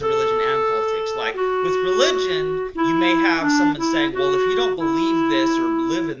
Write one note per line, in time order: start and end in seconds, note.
0.01 1.34 A4
1.34 2.70 F#4
2.75 3.39 E4
3.39 3.73 D4
3.77 4.11 E4
4.12 4.76 F#4
4.76 6.12 E4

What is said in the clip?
in religion and politics. Like with religion, you may have someone saying, well, if you don't believe this or live in